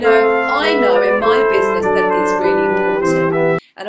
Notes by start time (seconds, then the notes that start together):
0.00 A3 C4 A4 F5
0.59 G#3 B3 B4 E5
0.94 D5
1.21 A3 E4 A4 C5
1.50 G3
1.80 F#3 D4 D5
2.10 C5
2.41 G3 G4 B4
2.70 F#3
3.00 E3 C4 C5
3.31 B3 E5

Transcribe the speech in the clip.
know i know in my business that it's really important. And